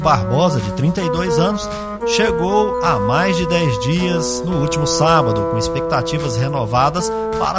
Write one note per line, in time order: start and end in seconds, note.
0.00 0.98 F#3
0.99 1.24 B3
1.25 1.49 A#3
1.49 1.98 G#3
1.99 2.47 A#3
2.47 3.95 B3
3.96 4.46 B2
4.47 6.95 E3
6.96 7.45 A3